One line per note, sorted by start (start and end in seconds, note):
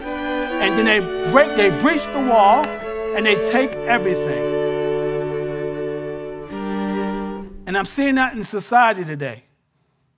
0.00 0.95 B3
0.00 0.50 D4
0.00 0.48 B4
0.00 0.92 G5
0.48 0.95 E4
0.48 0.95 C#5
0.95 1.87 A3
0.95 1.41 F#4
0.95 2.79 D5
0.95 1.88 F#5
1.42 1.87 D4
1.87 2.79 G#3
1.87 2.79 B4
1.87 3.27 E5
2.80 3.71 A3
2.80 3.68 A4
2.80 3.74 C#5
3.27 6.50 D5
3.68 6.48 D3
3.68 6.45 F#4
3.68 6.49 A4
6.48 7.43 G3
6.48 7.40 D4
6.48 7.41 G4
6.48 7.42 A#4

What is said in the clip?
and then they break, they breach the wall and they take everything. And I'm seeing that in society today.